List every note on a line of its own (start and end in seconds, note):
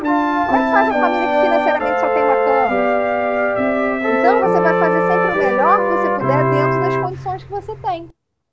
0.00 0.44 D4
0.00 0.48 F4
0.00 0.90 A5
0.07 0.50 F5
0.48 0.92 C4
0.48 0.92 E4
0.48 0.92 E5
0.90 1.79 B3
0.90 1.79 D4
0.90 1.80 D5
0.90 1.79 G5
1.79 2.68 A3
1.79 2.67 A4
1.79 2.68 C5
1.79 3.55 F5
2.68 3.56 B3
2.68 4.01 G4
2.68 4.01 D5
3.55 4.42 C4
3.55 4.43 E5
4.02 4.22 A4
4.02 5.34 C5
4.22 4.43 A#4
4.42 5.31 F3
4.42 5.31 A4
4.42 6.19 D5
5.33 6.21 G3
5.33 5.76 G4
5.33 6.21 B4
5.76 6.20 F4
6.20 7.09 C3
6.20 7.10 E4
6.20 7.09 G4
6.20 7.08 C5